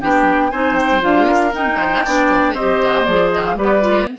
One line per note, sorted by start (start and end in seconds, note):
0.00 0.52 B3
0.00 0.51 D4
0.00 0.51 G4
0.00 0.51 G5
0.51 1.03 C4
0.51 1.00 D#4
0.51 1.27 C5
0.51 0.76 G#5
0.76 1.01 G5
1.00 1.53 D4
1.00 1.51 F4
1.00 1.54 F5
1.27 1.78 A#4
1.53 2.04 D#4
1.53 2.05 D#4
1.53 2.55 G5
1.78 2.03 C5
2.04 2.52 B3
2.04 2.56 D4
2.04 2.54 D5
2.52 3.03 C4
2.52 3.06 G4
2.52 3.56 C5
2.52 3.04 D#5
3.04 3.56 F3
3.04 3.57 G#4
3.04 3.30 D5
3.30 3.43 D#5
3.44 3.57 F5
3.56 4.07 G3
3.56 3.81 G4
3.56 4.07 B4
3.56 4.07 D5
3.81 4.06 F4